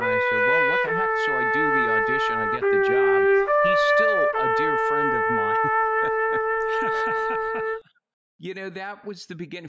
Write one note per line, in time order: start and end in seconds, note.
0.00 0.87 B4
0.87 2.61 A4
2.62 3.47 G4
3.47 4.34 D5
4.34 7.81 A4